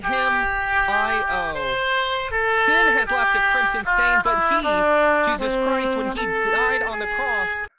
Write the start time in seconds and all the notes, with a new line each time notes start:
0.02 G4
1.54 C5
2.31 A4
3.06 G4
3.85 F4
4.24 E4
4.62 D4
5.38 C4
6.16 A4
6.91 G#4